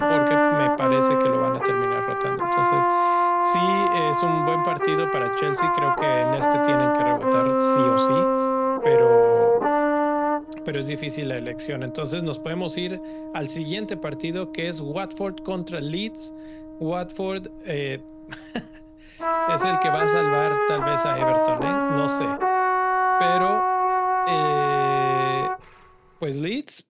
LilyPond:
\new Staff \with { instrumentName = "trombone" } { \time 4/4 \tempo 4 = 75 d'4 c'4 g'4 f'4~ | f'2 g'4 f'8 dis'8 | d'4 c'2 ais4 | d'4 dis'2.~ |
dis'1~ | dis'1 | e'8 fis'8 gis'4 e'8 dis'8 cis'4 | fis'1 | }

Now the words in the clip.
porque me parece que lo van a terminar rotando. Entonces, sí es un buen partido para Chelsea, creo que en este tienen que rebotar sí o sí pero, pero es difícil la elección. Entonces nos podemos ir al siguiente partido que es Watford contra Leeds. Watford eh, es el que va a salvar tal vez a Everton, ¿eh? no sé. Pero eh, pues Leeds